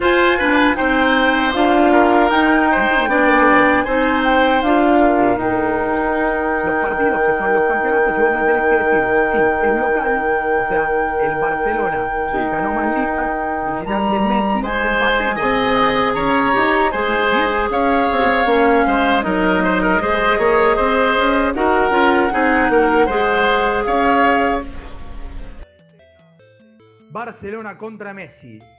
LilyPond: <<
  \new Staff \with { instrumentName = "flute" } { \time 4/4 \tempo 4 = 78 gis''4 g''4 f''4 g''4~ | g''4 gis''8 g''8 f''4 g''4~ | g''1~ | g''1~ |
g''2 ais''4 gis''4~ | gis''4 ais''4 gis''4 f''4~ | f''4 dis''2. | fis''2. f''4 | }
  \new Staff \with { instrumentName = "oboe" } { \time 4/4 c''8 b'8 c''4. ais'4 c''8 | d''4 c''4. ais'4.~ | ais'1~ | ais'1~ |
ais'2. c''4 | dis''4 cis''4 c''4 cis''4~ | cis''8 c''8 ais'8 c''16 ais'16 c''8 cis''8 c''4 | ais'4 gis'8 ais'8 c''4 cis''4 | }
  \new Staff \with { instrumentName = "clarinet" } { \time 4/4 f'8 d'8 dis'4 f'4 dis'4 | d'4 dis'4 f'4 dis'4~ | dis'1~ | dis'1~ |
dis'1 | gis'4. g'8 gis'2 | cis'4 dis'4 gis'2 | fis'8 f'8 dis'4 gis'2 | }
  \new Staff \with { instrumentName = "bassoon" } { \time 4/4 f'4 c'4 d'4 dis'4 | b4 c'4 d'4 dis'4~ | dis'4 dis2.~ | dis1 |
dis'2 g4 gis4 | c'4 cis'8 dis'8 gis4 cis'8 c'8 | ais8 gis8 fis4 gis8 ais8 c'8 cis'8 | dis'8 cis'8 c'8 ais8 gis4 cis'4 | }
>>